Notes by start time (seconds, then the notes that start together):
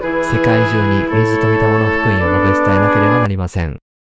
0.00 E3 E4 G#4 B4
1.08 A3 A4 C#5
2.18 B3 D4 D5
2.74 G#4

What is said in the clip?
世界中に水と御霊の福音を述べ伝えなければなりません。